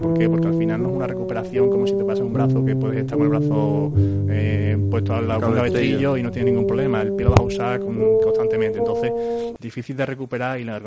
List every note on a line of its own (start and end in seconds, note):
0.00 0.78 E3
0.78 1.53 F#3
1.53 2.31 G3
2.33 3.11 C3
3.12 3.90 D3
3.93 5.65 G2
5.65 6.39 F#3
6.39 7.94 G3
7.97 8.75 A3
8.77 9.55 A#3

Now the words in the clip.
¿Por qué? Porque al final no es una recuperación como si te pasa un brazo que puedes estar con el brazo eh, puesto al lado cabestrillo y no tienes ningún problema. El pie lo vas a usar constantemente. Entonces, difícil de recuperar y largo.